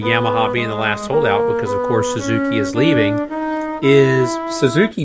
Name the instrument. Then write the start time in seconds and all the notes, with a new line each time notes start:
bassoon
0.01 B3
0.55 G#3
1.11 A#3
1.64 B3
2.18 C#4
2.73 D4
3.29 D#4
3.82 E4